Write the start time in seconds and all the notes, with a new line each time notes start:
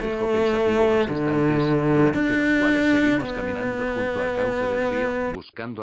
0.00 A3
1.09 D3
2.13 D4
3.20 B3